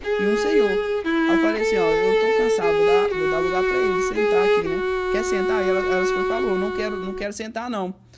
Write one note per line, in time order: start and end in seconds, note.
0.03 1.04 G#4
1.04 1.56 E4
1.58 2.61 A4
2.61 3.10 G#4
3.10 4.14 F#4
4.15 4.64 G#4
4.64 7.23 F#4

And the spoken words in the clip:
e um senhor. Aí eu falei assim, ó, eu não tô cansado, vou dar, vou dar lugar para ele sentar aqui, né? Quer sentar? Aí ela, ela foi falou, não quero, não quero sentar, não.